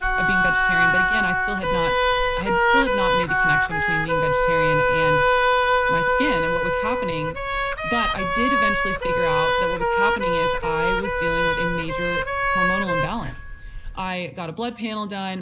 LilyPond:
\new Staff \with { instrumentName = "oboe" } { \time 4/4 \tempo 4 = 147 fis'1 | b'2 ais'4 b'4 | fis'4 gis'4 b'2~ | b'1~ |
b'2 cis''4 dis''4 | cis''2 b'2 | ais'4 b'4 ais'4 b'4~ | b'4 c''4 cis''4. c''8 | }